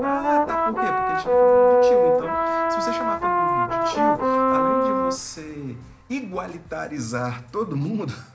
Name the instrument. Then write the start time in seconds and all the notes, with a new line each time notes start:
trombone
0.00 C#4
0.22 D4
0.48 E4
0.76 F#4
1.25 B3
2.24 E4
3.21 F4
3.69 E4
3.94 D4
4.20 C4